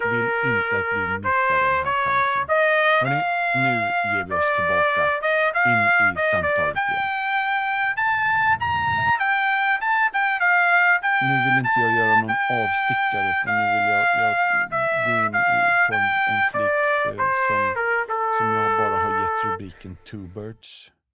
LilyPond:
\new Staff \with { instrumentName = "trumpet" } { \time 4/4 \tempo 4 = 98 ais'2 c''4 cis''4 | dis''4 f''2 d''4~ | d''8 dis''8 f''4 dis''8 d''8 g''4~ | g''4 a''4 ais''4 g''4 |
a''8 g''8 f''4 g''4 a''4 | g''2 f''2 | e''4 f''4 g''4 d''4 | c''4 ais'8 a'2~ a'8 | }